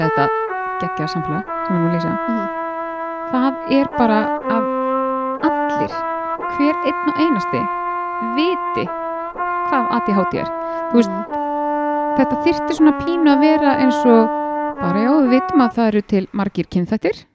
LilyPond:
\new Staff \with { instrumentName = "trombone" } { \time 4/4 \tempo 4 = 122 a'4 fis'2 e'4~ | e'1 | d'4 c'2 d'4 | e'4 f'2.~ |
f'2 e'4 f'4~ | f'4 e'2 d'4~ | d'2 cis'4 d'4~ | d'2 cis'4 fis'4 | }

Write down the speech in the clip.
þetta geggja samfélag sem við nú lýsa Mhm. það er bara að allir hver einn og einasti viti hvað ADHD er veist, Mhm. þetta þyrfti svona pínu að vera eins og bara já, við vitum að það eru til margir kynþættir